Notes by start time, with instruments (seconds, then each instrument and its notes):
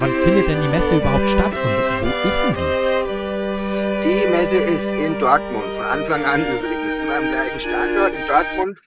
0.00 cello C4, viola E4, violin G4 C5
0.51 cello B3, viola D4, violin D5
0.77 violin A4
1.00 cello G3, viola G4, violin B4
1.51 cello C4, violin C5 E5
2.02 cello B3, violin D5 F5
2.54 cello C4, violin C5 D#5
3.03 cello G3, violin B4 D5
5.07 violin A#4
5.59 violin D#5
6.09 cello A#3, viola D4, violin F5
6.59 viola D#4, cello D#4, violin G5
7.61 cello D4, viola F4, violin G#5
8.11 viola D#4, cello D#4, violin G5